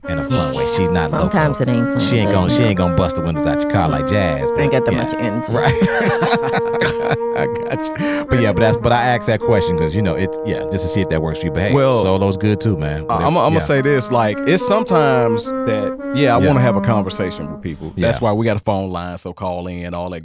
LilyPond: \new Staff \with { instrumentName = "bassoon" } { \time 4/4 \tempo 4 = 109 cis'8 c'8 ais4 gis4 cis'4 | dis'8 d'8 c'4 d'4 c'4 | ais4 dis'4 ais2~ | ais2 dis'8 d'8 c'8 ais8 |
gis4 ais4 dis2~ | dis1~ | dis4 gis4 cis'8 b8 ais4 | c'4 cis'4 g4 gis4 | }